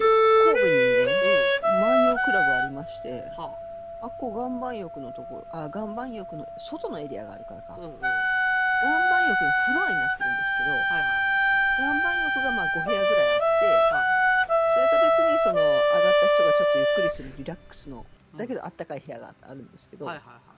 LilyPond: \new Staff \with { instrumentName = "clarinet" } { \time 4/4 \tempo 4 = 112 a'4 b'4 cis''4 e''4 | fis''4 e''2.~ | e''1~ | e''2. fis''4~ |
fis''2. g''4~ | g''1 | d''4 e''4 fis''4 e''4~ | e''4 d''2. | }